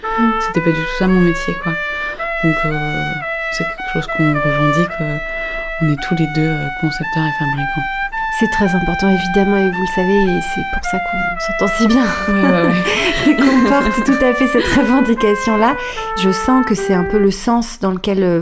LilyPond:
\new Staff \with { instrumentName = "trumpet" } { \time 4/4 \tempo 4 = 111 a'4 b'4 cis''4 d''4 | e''4 fis''4 e''4 fis''8 e''8 | d''4 e''2 fis''4~ | fis''4 a''4 g''4 a''4 |
g''2 a''4 g''4 | f''4 e''4 d''2 | e''4 c''4 d''4 b'4 | c''4 b'8 a'4. g'4 | }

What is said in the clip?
Mm. C'était pas du tout ça mon métier, quoi. Donc, euh, c'est quelque chose qu'on revendique. Euh, on est tous les deux concepteurs et fabricants. C'est très important, évidemment, et vous le savez, et c'est pour ça qu'on s'entend si bien. Ouais, ouais, ouais. c'est qu'on porte tout à fait cette revendication-là. Je sens que c'est un peu le sens dans lequel euh,